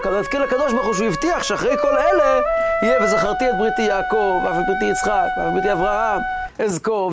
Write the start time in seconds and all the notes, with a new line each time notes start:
0.00 C#5
1.67 D5
2.45 E5
3.24 F#5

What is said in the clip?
ולהזכיר לקדוש ברוך הוא שהוא הבטיח שאחרי כל אלה יהיה וזכרתי את בריתי יעקב, ואף את בריתי יצחק, ואף את בריתי אברהם, אזכור,